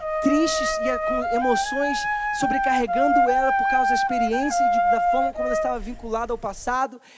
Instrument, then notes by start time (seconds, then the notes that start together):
flute
0.00 D#5
1.21 F5
1.41 G5
1.62 G#5
2.42 G5
2.87 F5
3.26 G5
4.08 F5
4.32 G5
4.40 G#5
4.50 F5
5.34 D#5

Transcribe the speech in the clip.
tristes e com emoções sobrecarregando ela por causa da experiência e de, da forma como ela estava vinculada ao passado.